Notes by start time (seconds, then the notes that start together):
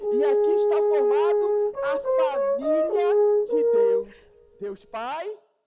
0.00 G#4
1.73 C#5
2.04 C5
2.31 C#5
2.61 D#5
2.90 G#4
3.48 A#4